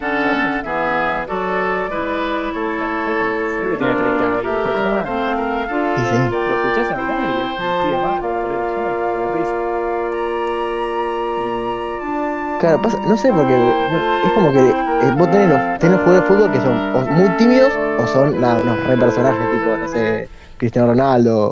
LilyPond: <<
  \new Staff \with { instrumentName = "flute" } { \time 4/4 \tempo 4 = 95 fis''4 e''4 d''2 | cis''2 d''4 e''4 | f''2 g''2 | a''8 g''8 f''2. |
ais''2. a''4 | ais''4 g''4 a''4 g''4 | f''4 d''4 e''2 | d''4 b'4 c''4 b'4 | }
  \new Staff \with { instrumentName = "oboe" } { \time 4/4 a'4 gis'4 a'4 b'4 | a'2 f'4 ais'4 | c''8 ais'8 a'4 d''4 c''4~ | c''4 d''2.~ |
d''1~ | d''4 c''2~ c''8 ais'8 | a'4 f'4 ais'4 a'4~ | a'4 b'4. a'4 gis'8 | }
  \new Staff \with { instrumentName = "clarinet" } { \time 4/4 cis'4 b4 fis'4 e'4~ | e'2 d'4 g'4 | c'4 f'2 e'4 | f'1~ |
f'1~ | f'4 e'4 f'4 e'4 | c'4 d'2 cis'4 | a4 e'2. | }
  \new Staff \with { instrumentName = "bassoon" } { \time 4/4 d4 e4 fis4 gis4 | a2 ais4 a8 g8 | a4 d'8 c'8 ais4 c'4 | f4 ais2.~ |
ais2. d'4 | g4 c'8 ais8 a8 ais8 c'8 ais8 | f4 ais4 g4 a4 | d4 gis4 a4 e4 | }
>>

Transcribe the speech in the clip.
el chabón es un pibe más, es un guachín. O sea, no sé cuántos, creo que tiene Sí. 32 años el cum, pero y sí. lo escuchás hablar y es un pibe más, boludo, yo me cago de risa. Y Claro, pasa- no sé, porque es como que eh, vos tenés los, tenés los jugadores de fútbol que son o muy tímidos o son nada, unos re personajes, tipo, no sé, Cristiano Ronaldo